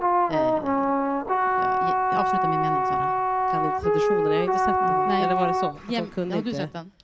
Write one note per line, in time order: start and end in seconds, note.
0.00 0.31 F4
0.31 0.62 D#4
0.62 1.25 C#4
1.28 3.83 F#4
3.83 4.46 G#4
4.46 5.74 F#4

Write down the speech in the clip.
Eh, jag, avsluta min mening, Sara. Kan inte traditionen, jag har inte sett Ja, den. nej. Eller var det så? Att Jem, de kunde har du inte sett den?